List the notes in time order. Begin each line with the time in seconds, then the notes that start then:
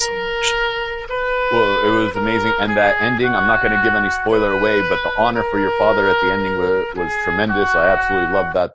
0.00 A#4
1.09 B4
2.14 A#4
2.66 G#4
3.22 F#4
4.31 B4
5.34 A#4
6.96 G#4
7.47 F#4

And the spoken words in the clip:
so much. Well, it was amazing. And that ending, I'm not going to give any spoiler away, but the honor for your father at the ending was, was tremendous. I absolutely loved that.